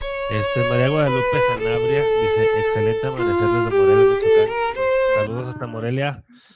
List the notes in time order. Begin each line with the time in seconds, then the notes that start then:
0.01 C#5
1.05 B4
1.58 A4
3.17 F4
3.70 G4
4.22 A4
4.48 A#4
4.75 C5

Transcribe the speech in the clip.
Este, María Guadalupe Sanabria dice: Excelente amanecer desde Morelia, Michoacán. Pues saludos hasta Morelia.